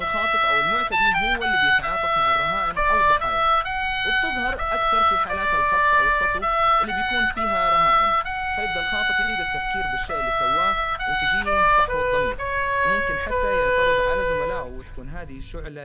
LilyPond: \new Staff \with { instrumentName = "oboe" } { \time 4/4 \tempo 4 = 131 e''2 a''8 g''8 fis''4 | e''2 d''4 e''4 | fis''2 e''4. d''8~ | d''2 e''4 fis''4 |
e''2 fis''2~ | fis''2 e''2 | fis''4 d''4 b'4 cis''4~ | cis''4 b'2. | }